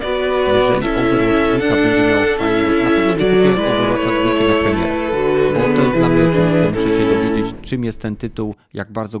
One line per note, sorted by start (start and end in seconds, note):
0.00 0.82 B3
0.00 0.82 F#4
0.00 0.81 B4
0.00 0.79 D5
0.81 1.60 C#4
0.81 1.61 E4
0.81 3.56 A4
0.81 1.59 E5
1.59 2.37 D4
1.59 2.38 D4
1.59 2.37 F#5
2.37 3.16 C#4
2.37 3.16 E4
2.37 3.17 E5
3.16 3.57 F#3
3.16 3.55 F#4
3.16 3.95 D5
3.55 3.96 G#3
3.55 5.13 E4
3.55 4.35 B4
3.95 5.12 A3
3.95 4.74 C#5
4.37 5.55 A4
4.75 6.72 B4
5.12 5.91 D3
5.12 5.53 F#4
5.56 5.94 B3
5.56 5.74 G#4
5.74 5.94 F#4
5.94 6.73 E3
5.94 6.32 E4
5.94 6.73 G#4
6.32 6.72 D4
6.72 7.53 A2
6.72 7.53 C#4
6.72 7.53 E4
6.72 7.51 A4